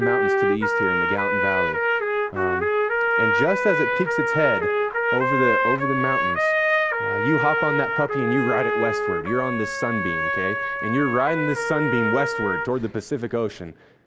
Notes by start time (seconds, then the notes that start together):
0.00 G4
0.61 A#4
1.17 B4
1.73 A#4
2.00 G#4
2.35 F#4
2.60 G#4
2.89 A#4
3.47 B4
4.05 A#4
4.61 G#4
4.93 A#4
5.19 C5
5.79 C#5
6.35 D#5
6.91 A#4
8.09 G#4
9.25 C#5
11.26 B4
11.55 A#4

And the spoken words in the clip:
mountains to the east here in the Gallatin Valley. Um, and just as it peaks its head over the, over the mountains, uh, you hop on that puppy and you ride it westward. You're on this sunbeam, okay? And you're riding this sunbeam westward toward the Pacific Ocean.